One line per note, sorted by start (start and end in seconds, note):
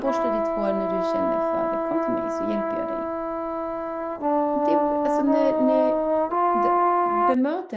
0.00 4.20 E4
4.20 5.25 D4
5.25 6.30 D#4
6.30 7.34 F4